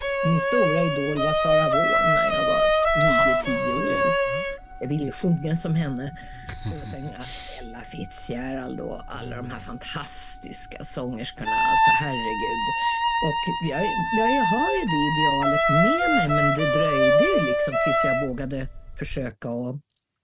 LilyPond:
\new Staff \with { instrumentName = "violin" } { \time 4/4 \tempo 4 = 105 cis''2 dis''4 e''4 | dis''4 e''4 cis''2 | fis''1~ | fis''1~ |
fis''1 | a''4 ais''2. | a''2 ais''4 e''4 | f''8 e''8 d''2 e''4 | }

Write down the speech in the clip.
min stora idol var Sara Vaughan när jag var 9-10 år. okej. Mm. Jag ville sjunga som henne. Och sen Ella Fitzgerald och alla de här fantastiska sångerskorna. Alltså herregud. Och jag, jag, jag har ju det idealet med mig men det dröjde ju liksom tills jag vågade försöka och